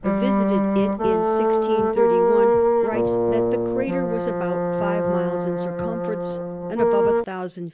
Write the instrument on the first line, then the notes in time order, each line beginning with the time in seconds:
bassoon
0.03 G3
0.98 A3
1.94 A#3
2.91 A#2
3.86 F3
6.75 A#3